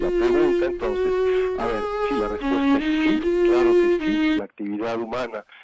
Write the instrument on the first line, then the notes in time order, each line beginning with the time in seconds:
viola
0.00 F4
0.80 F#4
1.59 G#4
2.40 C#4
2.79 D#4
3.23 F4
3.99 D#4